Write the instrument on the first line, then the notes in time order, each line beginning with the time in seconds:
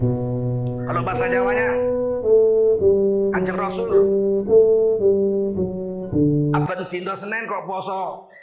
tuba
0.00 B2
1.13 B3
2.22 A3
2.80 G3
3.33 F#3
3.89 G3
4.47 A3
4.99 G3
5.56 F#3
6.12 D3